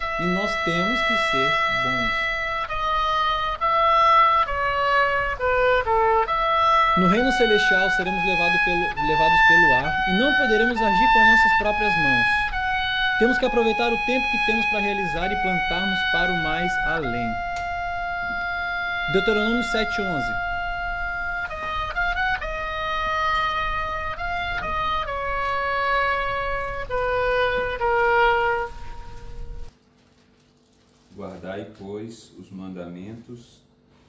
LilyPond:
\new Staff \with { instrumentName = "oboe" } { \time 4/4 \tempo 4 = 67 e''2. dis''4 | e''4 cis''4 b'8 a'8 e''4 | fis''4 gis''4 a''4 fis''4 | a''4 gis''4 fis''4 gis''4~ |
gis''4 fis''2 f''4~ | f''1 | dis''8 f''16 fis''16 dis''2 f''8 dis''8 | cis''2 b'4 ais'4 | }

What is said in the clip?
E nós temos que ser bons. No reino celestial seremos levado pelo- levados pelo ar e não poderemos agir com as nossas próprias mãos. Temos que aproveitar o tempo que temos para realizar e plantarmos para o mais além. Deuteronômio 7:11. Guardai, pois, os mandamentos